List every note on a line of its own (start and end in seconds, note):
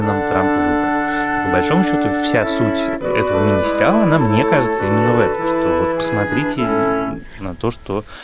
0.00 1.79 D3
0.00 2.39 D4
0.00 2.97 A4
0.00 2.38 F#5
1.81 2.41 D4
2.38 2.99 C#4
2.38 3.00 E4
2.38 2.98 E5
2.99 3.29 B3
2.99 3.60 F#4
2.99 4.18 B4
2.99 4.20 D5
3.30 3.60 A3
3.60 4.19 G#3
3.60 4.75 E4
4.18 4.77 A3
4.18 5.95 A4
4.18 4.79 C#5
4.75 5.37 D3
4.75 5.35 F#4
4.75 6.56 B4
5.37 6.56 E3
5.37 6.27 E4
5.95 6.54 G#4
6.27 6.56 D4
6.56 7.17 A2
6.56 7.17 C#4
6.56 7.15 E4
6.56 7.16 A4